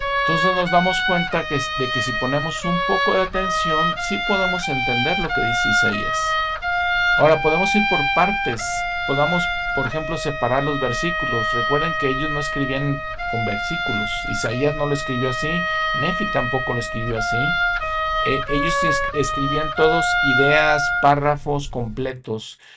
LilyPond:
\new Staff \with { instrumentName = "oboe" } { \time 4/4 \tempo 4 = 91 cis''4 fis''4 dis''2 | cis''4 dis''4 f''4 g''4 | f''4 dis''4 f''4 g''4~ | g''4 f''2 dis''4~ |
dis''1 | f''2 dis''2~ | dis''2 f''4 dis''4 | cis''4 dis''4 f''2 | }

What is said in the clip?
Entonces nos damos cuenta de que si ponemos un poco de atención, sí podemos entender lo que dice Isaías. Ahora podemos ir por partes. Podamos, por ejemplo, separar los versículos. Recuerden que ellos no escribían con versículos. Isaías no lo escribió así. Nefi tampoco lo escribió así. Eh, ellos escribían todos ideas, párrafos completos.